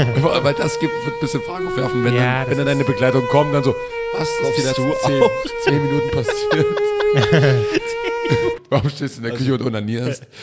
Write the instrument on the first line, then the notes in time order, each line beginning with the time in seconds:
violin
0.01 A#4
1.54 F#4
2.35 B4
3.89 A#4
4.68 C5
5.47 A#4
6.23 G#4
7.78 A#4